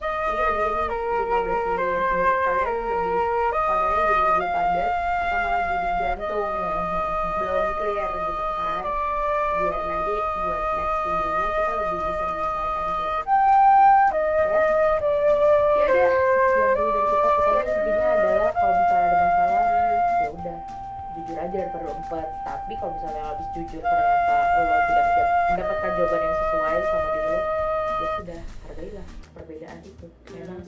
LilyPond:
\new Staff \with { instrumentName = "flute" } { \time 4/4 \tempo 4 = 68 dis''4 ais'4 c''4 ais'4 | dis''4 f''2 dis''4~ | dis''2 d''4 dis''4~ | dis''2. g''4 |
dis''4 d''4 c''4 d''4 | dis''4 f''2 g''4~ | g''2. f''4~ | f''4 dis''2. | }